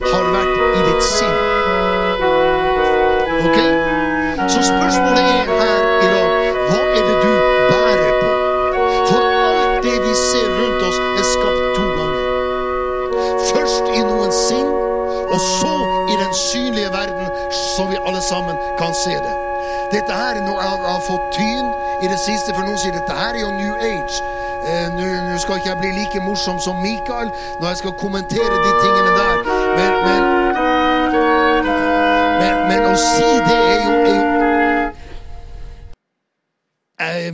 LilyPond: <<
  \new Staff \with { instrumentName = "flute" } { \time 4/4 \tempo 4 = 55 dis''4 e''4 fis''4 gis''4 | fis''4 e''4 dis''2 | fis''4 dis''2. | fis''2 ais''4 gis''4~ |
gis''1~ | gis''1~ | gis''2. fis''4~ | fis''4 f''2. | }
  \new Staff \with { instrumentName = "oboe" } { \time 4/4 b'1 | ais'8 b'8 cis''4 b'2 | cis''4 b'2. | cis''1~ |
cis''1~ | cis''1~ | cis''2 d''4 ais'4 | dis''8 cis''8 b'4 ais'4. gis'8 | }
  \new Staff \with { instrumentName = "clarinet" } { \time 4/4 fis'4 gis'4 fis'4 e'8 dis'8 | cis'4 fis'2.~ | fis'1~ | fis'2. f'4~ |
f'1~ | f'1~ | f'2. fis'8 f'8 | dis'2. d'4 | }
  \new Staff \with { instrumentName = "bassoon" } { \time 4/4 b8 ais8 gis8 fis8 e8 dis8 e4 | fis4 ais4 b2 | ais4 b2. | ais2 fis4 cis'4~ |
cis'1~ | cis'1~ | cis'2 ais4 dis'8 cis'8 | b8 ais8 gis4 ais2 | }
>>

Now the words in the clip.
har vært i ditt sinn. Ok? Så spørsmålet er her i dag hva er det du bærer på? For alt det vi ser rundt oss, er skapt to ganger. Først i noen sinn, og så i den synlige verden, så vi alle sammen kan se det. Dette her er jeg har fått tyn i det siste, for noen sier dette her er jo New Age. Eh, Nå skal ikke jeg bli like morsom som Mikael når jeg skal kommentere de tingene der, men, men Men, men å si det er jo, er jo eh,